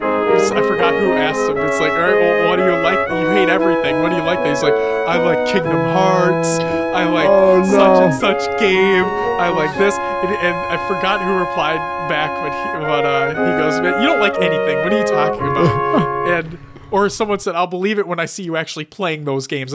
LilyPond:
<<
  \new Staff \with { instrumentName = "trumpet" } { \time 4/4 \tempo 4 = 117 gis'4 dis''2 e''4 | dis''4 e''4 fis''4 gis''4~ | gis''4 fis''2 gis''4~ | gis''1 |
f''4 ais''2 gis''4~ | gis''1~ | gis''4 f''4 fis''4 f''4 | dis''2 cis''2 | }
  \new Staff \with { instrumentName = "horn" } { \time 4/4 dis'4 gis'2. | c''4 cis''4 b'2 | cis''2 b'2~ | b'2 cis''4 dis''4 |
cis''1~ | cis''1~ | cis''2 dis''4 cis''4~ | cis''4 c''4 gis'2 | }
  \new Staff \with { instrumentName = "trombone" } { \time 4/4 c'8 ais8 c'8 cis'8 dis'8 c'8 cis'4 | gis'2 fis'4 e'4~ | e'2 dis'4 e'4~ | e'2 f'4 dis'4 |
gis'4 fis'2 f'4~ | f'1~ | f'4 ais'4 gis'2 | ais'4 gis'8 fis'8 f'2 | }
  \new Staff \with { instrumentName = "tuba" } { \time 4/4 gis8 g8 gis8 ais8 c'8 gis8 cis'4 | gis4 cis'4 dis'4 e'8 dis'8 | cis'8 b8 a4 b4 e4~ | e4 e'8 dis'8 cis'4 c'4 |
cis'4 fis8 gis8 ais8 fis8 cis'4~ | cis'1~ | cis'2 c'4 cis'4 | fis4 gis4 cis2 | }
>>